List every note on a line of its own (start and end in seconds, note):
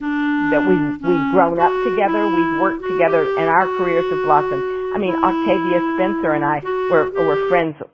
0.00 0.99 D4
0.99 1.50 C#4
1.56 2.03 F#4
2.03 2.79 E4
2.79 3.04 F#4
3.04 3.55 G4
3.56 5.04 F#4
5.04 6.56 E4
6.62 7.11 F#4
7.11 7.62 G4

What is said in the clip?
that we've we've grown up together, we've worked together, and our careers have blossomed. I mean, Octavia Spencer and I were were friends